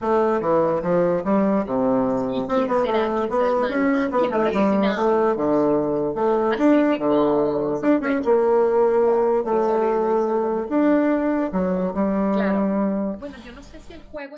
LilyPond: \new Staff \with { instrumentName = "bassoon" } { \time 4/4 \tempo 4 = 146 a4 e4 f4 g4 | c2 c'8 b8 a4 | b4 cis'4 b8 a8 g4 | a4 d2 a4 |
d'4 d2 d'8 cis'8 | ais2. a4~ | a2 d'2 | fis4 g2. | }